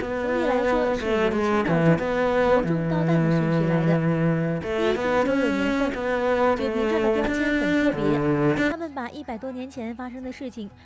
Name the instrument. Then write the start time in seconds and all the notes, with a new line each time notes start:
cello
0.00 B3
1.00 A3
1.32 G#3
1.67 E3
1.98 B3
2.64 E3
4.62 A3
4.95 B3
5.26 C#4
5.94 B3
6.58 A3
7.27 D4
7.93 D3
8.57 D4